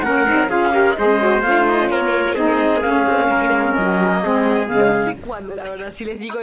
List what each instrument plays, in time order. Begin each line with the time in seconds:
0.00 cello A#3, saxophone C#4, trumpet A#4, clarinet F#5
0.27 cello C4, saxophone D#4
0.48 cello C#4, saxophone F4, trumpet G#4, clarinet F5
0.71 saxophone G4, trumpet A#4
0.96 cello G#3, saxophone G#4, trumpet C5, clarinet D#5
1.19 saxophone F#4
1.41 cello A3, saxophone F4, clarinet F5
1.66 clarinet D#5
1.89 cello A#3, trumpet A#4, clarinet C#5
2.34 cello C4, saxophone D#4, trumpet G#4, clarinet D#5
2.81 saxophone C#4, cello C#4, clarinet F5
3.06 cello C4
3.29 cello A#3, trumpet A#4
3.49 cello G#3
3.74 cello F#3, clarinet D#5
4.22 cello G#3, saxophone C4, trumpet G#4
4.68 cello C#3, saxophone G#3, clarinet F5